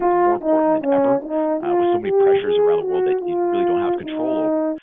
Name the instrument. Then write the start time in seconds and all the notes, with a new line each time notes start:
horn
0.00 F4
0.40 D#4
0.80 C#4
1.22 D#4
1.61 F4
2.02 G4
2.41 G#4
2.80 F#4
3.20 F4
4.03 D#4